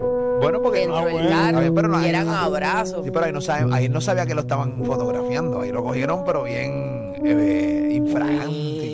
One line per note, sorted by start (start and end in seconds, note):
0.00 1.18 B3
1.18 2.38 E3
2.39 3.58 F#3
3.58 4.78 B2
4.80 5.99 B3
5.99 7.19 C#4
7.19 8.39 D4